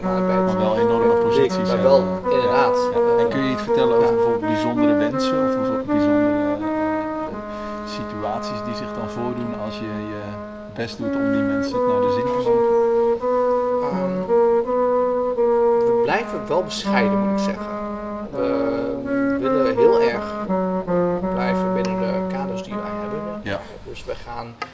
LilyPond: \new Staff \with { instrumentName = "bassoon" } { \time 4/4 \tempo 4 = 82 fis4 ais4 fis4 b4 | ais8 gis8 ais4 dis'8 d'8 c'4 | d'4 dis'4 gis2~ | gis2. cis'4 |
b4 ais4 b4 fis8 ais8 | b4 ais4 gis4 g4 | gis4 cis4 cis'8 c'8 ais8 gis8 | fis8 f8 fis2 gis4 | }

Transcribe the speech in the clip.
maar bij het, Maar wel enorme bij het publiek. posities Maar wel, inderdaad. Ja. eh, En kun je iets vertellen over bijvoorbeeld bijzondere wensen of bijzondere eh, eh, situaties die zich dan voordoen als je je best doet om die mensen het naar de zin te maken? Ehm, we blijven wel bescheiden, moet ik zeggen. We ehm, willen heel erg blijven binnen de kaders die wij hebben. Zeg Ja. Dus we gaan,